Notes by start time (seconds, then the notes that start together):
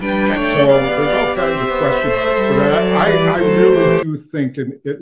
0.00 G3 D4 B4 G5
0.35 A3 C#5
0.68 B3 G4 D5 F5
1.36 C4 C5 E5
1.69 B3
2.02 A3 A4
2.37 G3
2.69 F#3 D5
3.03 E3 G3 B4
3.38 F#3 A3 A4 C5
3.73 E3 G4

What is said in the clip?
Okay. So there's all kinds of question marks, but I, I, really do think, and at